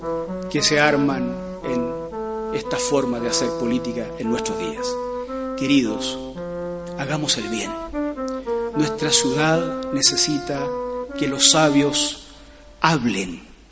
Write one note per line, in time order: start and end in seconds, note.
0.00 0.26 E3
0.26 0.52 F#3
0.55 0.80 G#3
0.80 1.07 A3
1.09 1.60 F#3
1.60 2.10 E3
2.10 2.62 A3
2.62 3.15 B3
3.16 4.21 E3
4.22 4.74 A3
4.74 5.26 B3
5.26 5.79 C4
5.83 6.34 C3
6.34 7.38 F3
7.38 7.63 F4
7.63 7.89 E4
7.92 8.15 D4
8.15 8.41 C4
8.45 8.71 A#3
8.72 8.97 A3
8.97 9.50 A#3
9.51 10.03 C4
10.03 10.54 F4
10.54 11.06 B3
11.08 11.60 C#4
11.60 12.12 D4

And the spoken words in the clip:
que se arman en esta forma de hacer política en nuestros días. Queridos, hagamos el bien. Nuestra ciudad necesita que los sabios hablen,